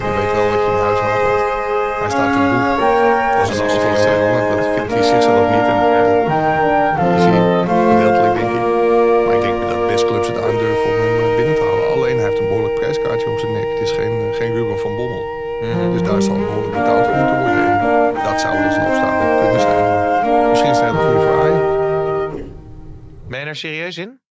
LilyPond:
<<
  \new Staff \with { instrumentName = "flute" } { \time 4/4 \tempo 4 = 86 dis''2. f''4 | g''4 gis''2 f''4~ | f''4 g''4 f''8 dis''8 f''4 | d''2. g''4~ |
g''1~ | g''1 | f''2 g''2 | f''2 dis''2 | }
  \new Staff \with { instrumentName = "violin" } { \time 4/4 c''2. cis''4~ | cis''4 c''2 ais'4~ | ais'2 a'4 c''4 | ais'1~ |
ais'1~ | ais'1~ | ais'2. c''4~ | c''4 ais'2. | }
  \new Staff \with { instrumentName = "horn" } { \time 4/4 gis'1 | ais'4 dis'2 d'4~ | d'4 dis'8 d'8 c'4 f'4~ | f'2. dis'4~ |
dis'1~ | dis'1 | d'8 dis'8 f'8 d'8 dis'2~ | dis'4 d'4 g'2 | }
  \new Staff \with { instrumentName = "double bass" } { \time 4/4 gis2. cis'4 | ais4 gis2 ais4~ | ais4 dis4 f4 a4 | ais2. dis'4~ |
dis'4 dis2.~ | dis2~ dis8 f8 g8 gis8 | ais8 c'8 d'8 ais8 dis'8 d'8 c'8 ais8 | gis4 ais4 dis2 | }
>>